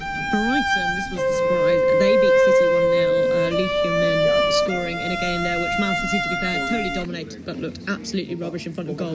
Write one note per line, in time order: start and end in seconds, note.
0.00 1.16 G5
1.16 3.51 C5
3.51 4.68 D5
4.68 7.04 F5